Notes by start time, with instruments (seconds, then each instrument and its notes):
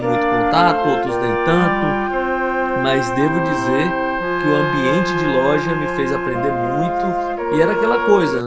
0.00 bassoon A#3, clarinet D4, oboe D5, flute F5
0.52 bassoon A3, oboe C5
0.80 clarinet F4
1.05 bassoon A#3, oboe D5, flute G5
1.56 bassoon G3
2.10 bassoon C4, oboe C5
3.17 bassoon C3, clarinet E4
4.19 bassoon F3, clarinet F4, flute G#5
6.33 bassoon G#3, flute F5
7.37 bassoon A#3, oboe A#4, flute C#5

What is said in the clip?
muito contato, outros nem tanto. Mas devo dizer que o ambiente de loja me fez aprender muito. E era aquela coisa,